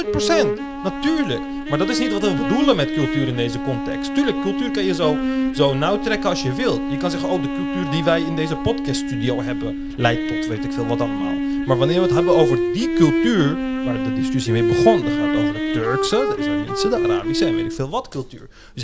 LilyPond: \new Staff \with { instrumentName = "viola" } { \time 4/4 \tempo 4 = 108 gis4 cis'2 dis'4 | cis'4 dis'4 cis'2~ | cis'4 c'4 cis'2~ | cis'1~ |
cis'2 dis'4 cis'4~ | cis'4 f'2 e'4 | c'2 f'4 d'4 | dis'8 g'8 gis'8 d'8 g'8 f'8 e'4 | }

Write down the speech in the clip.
100%. Natuurlijk. Maar dat is niet wat we bedoelen met cultuur in deze context. Tuurlijk, cultuur kan je zo, zo nauw trekken als je wilt. Je kan zeggen, oh, de cultuur die wij in deze podcaststudio hebben, leidt tot weet ik veel wat allemaal. Maar wanneer we het hebben over die cultuur, waar de discussie mee begon, dan gaat over de Turkse, de Islamitische, de Arabische en weet ik veel wat cultuur. Dus